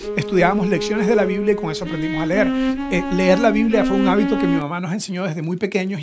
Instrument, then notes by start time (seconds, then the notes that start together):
viola
0.02 G#3
1.85 D#4
2.32 C4
2.77 C#4
3.70 C4
4.16 C#4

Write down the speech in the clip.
estudiábamos lecciones de la Biblia y con eso aprendimos a leer. Eh, leer la Biblia fue un hábito que mi mamá nos enseñó desde muy pequeños